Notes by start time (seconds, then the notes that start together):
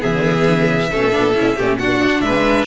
0.00 E3 B3 G#4 E5
0.91 A3 C#4 A4
1.11 B3 D4
1.34 C#4 E4
1.56 A3 C#4 G4
1.78 D4 F#4 F#5
2.21 G#3 B4 E5